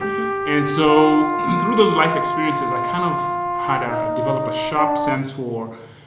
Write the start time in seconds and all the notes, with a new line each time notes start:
0.00 G4
0.86 F4
3.88 D#4
4.75 D4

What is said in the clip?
Mhm. And so through those life experiences, I kind of had a, developed a sharp sense for,